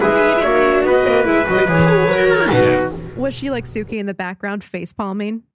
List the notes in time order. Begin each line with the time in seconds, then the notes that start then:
0.00 G#3 G#4 B4 E5
0.41 A#3 F#4 C#5
0.83 B3 B4 D#5
1.06 A#3
1.24 G#3 E4 E5
1.45 F#3 F#4 D#5
1.67 E3 G#4 C#5
2.06 F#3 F#4
2.29 A#4
2.40 E4
2.49 B2 D#4 F#4 B4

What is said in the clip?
immediately used it. It's hilarious. Was she like Suki in the background face palming?